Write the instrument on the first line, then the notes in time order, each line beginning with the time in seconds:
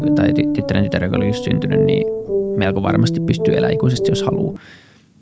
tuba
0.00 D4
0.55 C#4
1.13 B3
1.69 A3
2.27 G3
2.83 E3
3.38 A3
3.97 G3